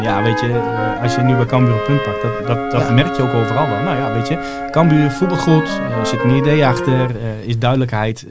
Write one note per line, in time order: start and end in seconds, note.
0.00 0.49 B3
0.00 0.48 D#4
0.00 0.52 G#4
0.00 0.49 G#5
0.49 0.73 A#3
0.49 0.72 C#4
0.49 1.00 A#4
0.49 0.95 F#5
0.72 0.95 C4
0.72 0.96 D#4
0.95 1.43 C#4
0.95 1.24 F4
0.95 1.43 F5
1.01 1.23 G#4
1.23 1.47 G4
1.23 1.46 A#4
1.46 2.40 G#3
1.46 4.70 G#4
1.46 2.42 C5
1.46 2.44 D#5
2.40 5.16 C#4
2.40 4.70 C#5
2.40 5.20 F5
4.70 5.90 C#4
4.70 5.18 G#4
5.19 5.43 F3
5.19 5.90 C#5
5.19 5.66 G#5
5.45 5.67 A#3
5.66 5.91 G3
5.66 6.12 D#5
5.90 6.15 A3
5.90 6.15 C4
5.90 6.38 C5
6.12 6.61 A#3
6.12 6.39 C#4
6.12 6.60 C#5
6.40 6.61 D#4
6.40 6.86 A#4
6.61 7.09 F3
6.61 7.09 F4
6.61 7.12 C5
6.86 7.10 A4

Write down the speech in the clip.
Ja, weet je, eh, als je nu bij Cambuur een punt pakt, dat, dat, dat Ja. merk je ook overal wel. Nou ja, weet je, Cambuur voetbalt goed, eh zit een idee achter, eh, is duidelijkheid,